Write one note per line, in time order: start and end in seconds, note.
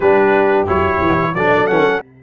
0.00 0.67 G3
0.00 0.66 D4
0.00 1.32 G4
0.00 0.67 B4
0.66 1.01 F#3
0.66 1.34 E4
0.66 1.34 C#5
1.01 1.34 E3
1.34 2.01 F#3
1.34 1.68 D4
1.34 2.01 A4
1.34 1.67 D5
1.67 2.01 C#4
1.67 2.00 F#5